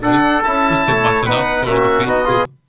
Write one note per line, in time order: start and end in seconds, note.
0.00 0.41 D4
0.00 0.42 D4
0.00 0.83 A4
0.00 0.43 F#5
0.43 0.86 C#4
0.43 1.25 E4
0.43 1.24 A5
0.86 1.24 A3
0.86 1.25 C#5
1.24 1.65 B3
1.24 1.67 D#4
1.24 1.66 B4
1.24 1.65 F#5
1.65 2.05 A#3
1.65 2.06 C#4
1.65 2.27 F#4
1.65 2.06 E5
2.05 2.45 B3
2.05 2.24 D#4
2.05 2.45 D#5
2.24 2.45 F4
2.24 2.45 G#4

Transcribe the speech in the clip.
hej. Proste máte nádchu alebo chrípku,